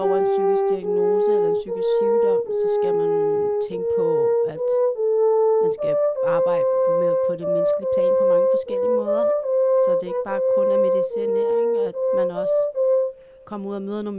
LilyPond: \new Staff \with { instrumentName = "horn" } { \time 4/4 \tempo 4 = 146 g'2 gis'2 | ais'2 gis'2~ | gis'4 ais'2 b'4 | a'2 d''4 c''4~ |
c''2 d''4 c''4~ | c''4 b'4 d''4 c''4~ | c''8 b'8 c''2 ais'4~ | ais'4 c''4 d''4 c''4 | }